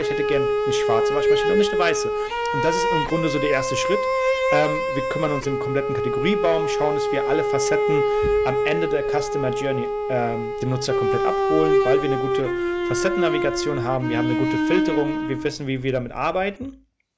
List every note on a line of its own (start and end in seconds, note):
0.00 2.30 G#4
2.30 3.07 A#4
3.09 5.42 C5
5.43 10.87 G#4
10.87 12.43 G4
12.44 13.99 F4
13.99 15.55 D#4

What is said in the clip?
Ich hätte gern eine schwarze Waschmaschine und nicht eine weiße. Und das ist im Grunde so der erste Schritt. Ähm, wir kümmern uns im kompletten Kategoriebaum, schauen, dass wir alle Facetten am Ende der Customer Journey ähm, den Nutzer komplett abholen, weil wir eine gute Facettennavigation haben. Wir haben eine gute Filterung. Wir wissen, wie wir damit arbeiten.